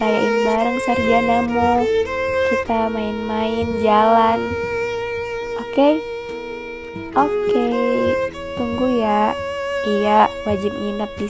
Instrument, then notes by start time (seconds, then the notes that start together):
violin
0.00 A#4
0.58 C5
1.47 A#4
1.78 A4
2.05 C5
2.66 A#4
7.12 G#4
7.71 C5
8.33 C#5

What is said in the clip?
rayain bareng sarjanamu. Kita main-main, jalan. Oke? Okay? Oke, tunggu ya. Iya, wajib nginep di